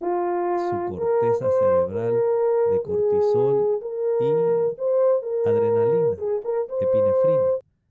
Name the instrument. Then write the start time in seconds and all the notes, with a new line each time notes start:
horn
0.01 F4
0.97 A#4
1.41 C5
1.91 A#4
2.85 G#4
3.81 A#4
4.77 C5
5.22 A#4
6.18 G#4
6.44 A#4
6.68 C5